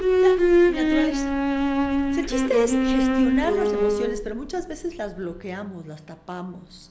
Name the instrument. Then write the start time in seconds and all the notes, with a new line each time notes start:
viola
0.00 F#4
0.37 F4
0.73 D#4
1.09 C#4
2.30 C4
2.51 A#3
2.68 C4
3.44 G#3